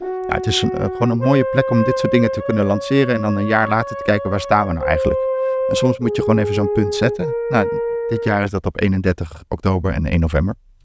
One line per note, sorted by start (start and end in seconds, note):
0.01 1.19 F#4
1.19 2.38 C5
2.38 4.78 C#5
4.79 5.99 C5
6.01 7.19 G#4
7.19 8.39 A#4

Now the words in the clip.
Ja, het is een, gewoon een mooie plek om dit soort dingen te kunnen lanceren en dan een jaar later te kijken waar staan we nou eigenlijk. En soms moet je gewoon even zo'n punt zetten. Nou, dit jaar is dat op 31 oktober en 1 november.